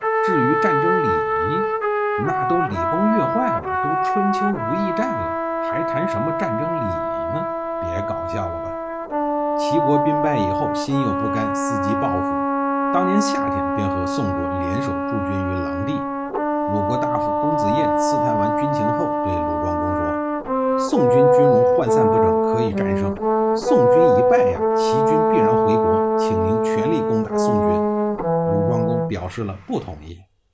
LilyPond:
\new Staff \with { instrumentName = "trombone" } { \time 4/4 \tempo 4 = 66 a'2 gis'8 fis'8 e'4 | fis'4 e'2.~ | e'2 d'2 | cis'1~ |
cis'2 d'2~ | d'2~ d'8 c'8 b4 | a4 g8 a8 b4 a4~ | a2 gis4 e4 | }